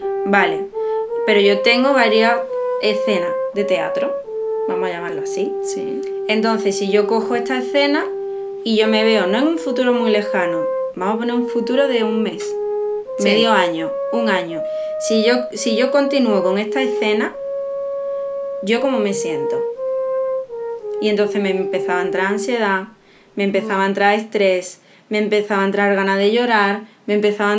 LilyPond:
\new Staff \with { instrumentName = "horn" } { \time 4/4 \tempo 4 = 85 g'4 a'8 ais'8 c''4. b'8 | c''4 cis''4 a'4 g'4~ | g'1~ | g'8 c''4 b'4 c''4 ais'8~ |
ais'4. gis'4 c''4 cis''8~ | cis''8 dis''4. cis''4 c''8 gis'8~ | gis'8 cis''2 c''8 ais'4 | c''4 ais'8 gis'8 g'2 | }